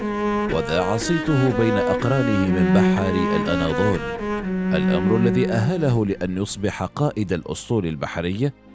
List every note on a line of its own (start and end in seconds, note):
0.00 0.49 G#3
0.52 1.01 A#3
1.03 1.27 D#4
1.27 1.50 C#4
1.50 1.99 B3
2.02 2.48 C#4
2.48 2.96 F#3
2.98 3.46 G#3
3.46 3.70 C#4
3.70 3.94 B3
3.95 4.19 A#3
4.19 4.43 G#3
4.43 5.89 F#3